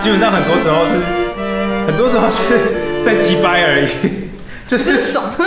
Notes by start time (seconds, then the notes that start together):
0.00 C#4 E4 E5 A5
0.33 A3 D4 G5
0.50 C#4
0.65 D4 F5
1.00 A#3 F4 D5
1.33 G3 A#4 E5
1.68 F5
1.89 G5
2.03 A3 A4 C#5 E5
2.38 G4
2.71 D3 F4 A4 D5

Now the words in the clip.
基本上很多时候是，很多时候是在击掰而已，就是爽。